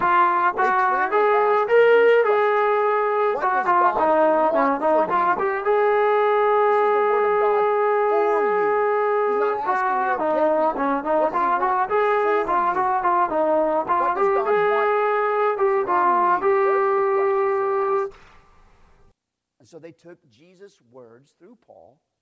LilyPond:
\new Staff \with { instrumentName = "trombone" } { \time 4/4 \tempo 4 = 106 f'4 fis'4 gis'4 ais'4 | gis'2 fis'8 f'8 dis'4 | cis'8 dis'8 f'8 g'8 gis'2~ | gis'1~ |
gis'4 fis'4 dis'4 cis'8 dis'8 | f'8 fis'8 gis'4 f'8 fis'8 f'8 dis'8~ | dis'8 f'8 g'8 gis'2 g'8 | f'4 g'2. | }